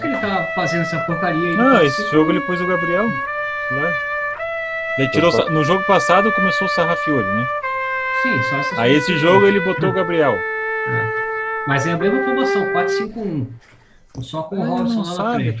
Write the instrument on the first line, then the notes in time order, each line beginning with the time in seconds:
trumpet
0.00 E5
1.09 D5
2.19 C#5
3.26 D5
4.38 E5
5.45 D5
7.62 C5
8.70 B4
9.81 A4
12.00 G4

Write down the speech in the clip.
que ele tá fazendo essa porcaria aí. Não, esse jogo ele pôs o Gabriel. Ele tirou, Eu- no jogo passado começou o Sarrafiori, né? Sim, só essa Aí esse jogo ele botou o Gabriel. É. Mas é a mesma formação, 4-5-1. Só com o Ah, Robson lá na sabe, frente.